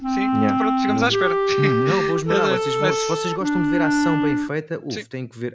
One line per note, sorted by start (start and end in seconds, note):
0.00 1.10 C4
1.10 2.23 G4
2.25 3.38 A4
3.40 4.49 D4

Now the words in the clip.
Sim, yeah. pronto, ficamos à espera. Uhum. Não, vou esmerar. vocês vão, se vocês gostam de ver a ação bem feita, uf, têm que ver.